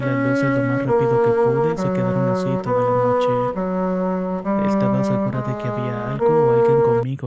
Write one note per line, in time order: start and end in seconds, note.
0.00 0.87 C#4
0.87 1.75 A#3
1.76 2.64 F#3
2.64 3.53 B3
3.55 4.43 F#3
4.43 5.31 G3
5.31 6.18 G#3
6.18 7.03 A#3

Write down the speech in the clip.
las luces lo más rápido que pude y se quedaron así toda la noche. Estaba segura de que había algo o alguien conmigo